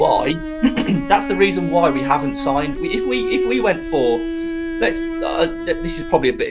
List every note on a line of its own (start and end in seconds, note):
0.00 0.91 D#4
0.91 2.76 C#4
2.76 3.68 F#4
3.69 6.44 E4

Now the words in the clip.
why. that's the reason why we haven't signed. We, if we if we went for, let's. Uh, th- this is probably a bit